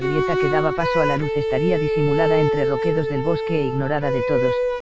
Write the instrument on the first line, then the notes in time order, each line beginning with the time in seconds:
violin
0.00 F#4
0.79 B4
1.21 A4
4.00 B4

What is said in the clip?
grieta que daba paso a la luz estaría disimulada entre roquedos del bosque e ignorada de todos,